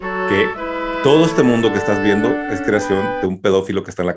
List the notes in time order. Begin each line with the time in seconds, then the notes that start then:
0.00 F#3 F#4 A4 C#5
0.53 G#3 E4 B4 E5
1.07 A3 C#5
1.34 A4
1.61 D3 D4 F#5
2.17 D4
2.46 C#4
2.72 B3 B4 G5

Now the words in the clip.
que todo este mundo que estás viendo es creación de un pedófilo que está en la